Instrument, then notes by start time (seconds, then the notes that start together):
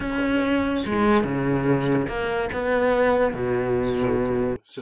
cello
0.00 C#4
0.85 G#3
1.23 C#3
2.07 A#3
2.52 B3
3.34 B2